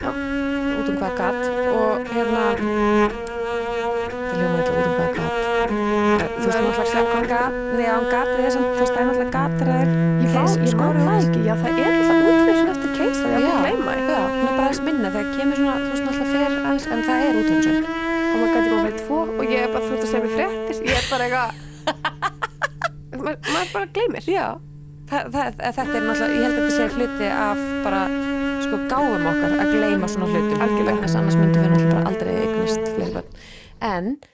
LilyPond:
\new Staff \with { instrumentName = "cello" } { \time 4/4 \tempo 4 = 58 cis'4 b4 ais8 gis8 ais4 | b4 ais8 gis8 ais4 b4~ | b4 e2~ e16 e'8.~ | e'16 cis'4 c'4 cis'4.~ cis'16~ |
cis'16 dis'4 e'4 a4.~ a16~ | a16 d2.~ d8.~ | d4 d'4 cis'2 | d'4 gis4 e4 a4 | }